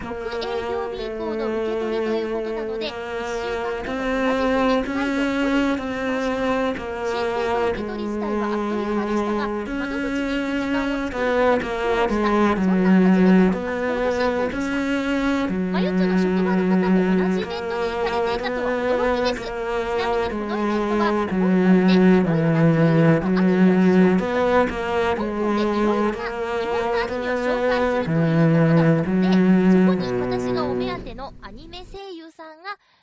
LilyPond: \new Staff \with { instrumentName = "cello" } { \time 4/4 \tempo 4 = 62 ais4 a2 ais4 | c'4 cis'4 c'4 ais4 | gis2 cis'4. b8 | ais8 gis8 fis4 b4 cis'4 |
fis2 ais4 b4 | ais4 gis4 fis4 e4 | fis4 b8 ais8 gis4 ais4 | b4 e4 fis4 b,4 | }